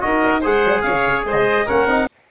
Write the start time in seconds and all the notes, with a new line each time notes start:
0.00 D#4 F#4 A#4 D#5
0.40 G#3 G#4 C5 F#5
0.81 C#4 C#5 F5
1.24 G#3 C5 D#5
1.65 A#3 C#4 A#4 F#5
1.86 C4 D#4